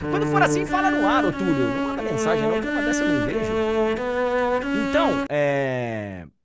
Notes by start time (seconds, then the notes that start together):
0.01 D3
0.67 D4
1.32 C#4
1.98 A3
2.63 D4
3.31 A3
3.97 B3
4.62 C#4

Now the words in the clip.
Quando for assim, fala no ar, ô Túlio. Não manda mensagem, não, que numa dessa eu não vejo. Então, é,